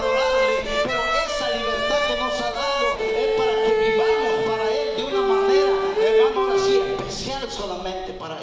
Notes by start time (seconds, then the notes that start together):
0.00 C5
0.65 D5
0.88 E5
1.26 D5
2.54 C#5
2.98 A4
5.10 G4
5.94 A4
6.34 G4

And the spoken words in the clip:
adorarle. Pero esa libertad que nos ha dado es para que vivamos para Él de una manera, hermano, ahora sí, especial solamente para